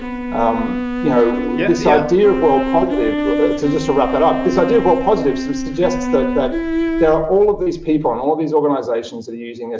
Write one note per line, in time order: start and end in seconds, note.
0.00 2.17 B3
2.21 2.89 C4
2.89 3.61 D4
3.63 5.80 C4
5.81 6.52 B3
6.52 7.24 E4